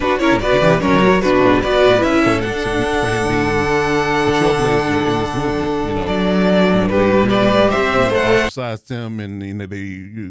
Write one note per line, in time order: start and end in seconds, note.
0.00 0.19 D4
0.00 0.21 D4
0.00 0.21 F#4
0.00 0.18 B4
0.18 0.41 C#4
0.18 0.39 E4
0.18 0.41 A#4
0.18 0.39 C#5
0.39 0.60 B3
0.39 0.61 F#4
0.39 0.81 B4
0.39 0.80 D5
0.60 0.80 E3
0.60 0.80 G4
0.80 1.22 F#3
0.80 1.01 C#4
0.80 1.21 A#4
0.80 1.21 C#5
1.01 1.21 F#4
1.21 1.64 B2
1.21 1.63 D4
1.21 1.61 F#4
1.21 1.62 B4
1.61 2.02 B3
1.61 1.98 F#4
1.61 2.21 B4
1.61 2.02 D5
1.98 2.43 C#4
1.98 2.39 E4
1.98 2.41 E5
2.23 6.88 A4
2.41 7.28 D4
2.41 3.25 D4
2.41 6.06 F#5
3.25 6.08 D3
6.06 6.89 F#3
6.06 6.87 D5
6.88 7.72 G3
6.88 7.29 G4
6.88 7.28 B4
7.28 8.09 G4
7.28 7.70 B4
7.28 7.70 D5
7.70 8.10 C4
7.70 8.49 C5
7.70 8.11 E5
8.10 8.49 A3
8.10 8.49 A4
8.10 8.49 F#5